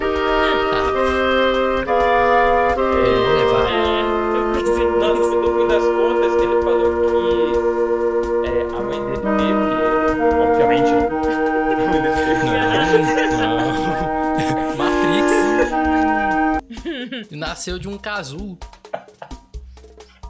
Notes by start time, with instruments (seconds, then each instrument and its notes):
0.00 bassoon D#4, clarinet G4, oboe A#4, flute D#5
0.93 bassoon C4, oboe C5
1.84 bassoon B3, clarinet G#4, oboe D5, flute F5
2.74 bassoon C4, clarinet G4, oboe C5, flute D#5
3.24 bassoon A#3
3.69 bassoon A3, clarinet F4
4.61 bassoon A#3, oboe A#4, flute D5
8.78 bassoon G#3
9.21 bassoon G3, clarinet D#4, flute D#5
9.72 bassoon D#3
10.17 bassoon A#3, flute F5
10.63 clarinet D4
11.06 bassoon D#3, clarinet D#4, flute G5
13.84 bassoon D#4
14.76 bassoon D4, clarinet F4, flute G#5
15.68 bassoon D#4, clarinet D#4, flute G5